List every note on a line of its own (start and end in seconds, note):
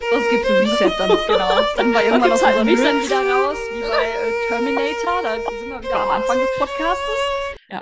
0.00 0.43 A#4
0.43 0.64 C5
0.64 0.86 D5
0.86 1.30 D#5
1.31 1.75 D5
1.75 2.19 A#4
2.21 2.62 C5
2.62 3.06 A#4
3.08 3.50 G4
3.50 5.80 A#4
5.82 6.66 C5
6.66 7.53 C#5